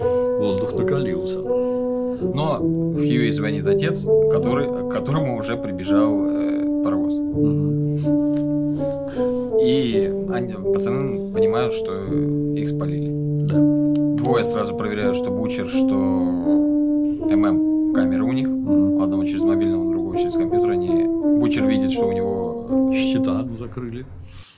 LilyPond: \new Staff \with { instrumentName = "tuba" } { \time 4/4 \tempo 4 = 82 b4 fis4 b4 fis8 e8 | d4 g8 a8 b4 cis'4 | d'2 d4 d'4 | cis'8 b8 a8 g8 fis8 g4 a8~ |
a8 d2 d'4 ais8~ | ais8 b4 c'4 d'4 dis'8~ | dis'8 c'4 d'4 e'4 f'16 e'16 | f'8 e'8 d'8 c'8 ais4 c'4 | }